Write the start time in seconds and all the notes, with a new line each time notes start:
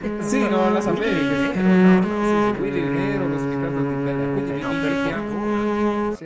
0.02 G#3
1.03 C#4
1.54 F#3
2.03 G#3
2.58 C#3
4.62 C#4
5.13 G#3